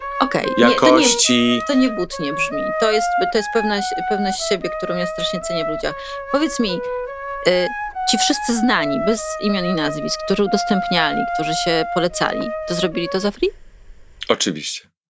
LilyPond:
\new Staff \with { instrumentName = "flute" } { \time 4/4 \tempo 4 = 144 cis''4 c''4 ais'4 dis''4~ | dis''4 cis''4 dis''4 f''4 | gis''4 fis''4. e''8 dis''4~ | dis''4 e''4 cis''2 |
b'4 cis''4 gis''4 fis''4 | gis''8 fis''8 e''4 dis''2~ | dis''4 f''2.~ | f''4 dis''2 cis''4 | }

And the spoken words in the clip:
okej. Nie, to, nie, Jakości. to nie butnie brzmi. To jest, to jest pewność, pewność siebie, którą ja strasznie cenię w ludziach. Powiedz mi, y, ci wszyscy znani, bez imion i nazwisk, którzy udostępniali, którzy się polecali, to zrobili to za free? Oczywiście.